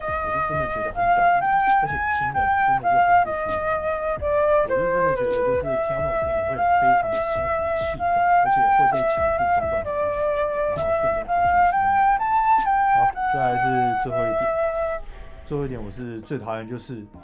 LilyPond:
\new Staff \with { instrumentName = "flute" } { \time 4/4 \tempo 4 = 128 dis''2 f''4 g''4 | gis''4 g''4 f''4 dis''4~ | dis''4 d''4 c''4 b'4 | e''2 f''4 e''4~ |
e''4 f''4 g''4 e''4 | f''8 e''8 d''2 e''4 | f''4 g''4 a''4 g''4 | fis''2 e''2 | }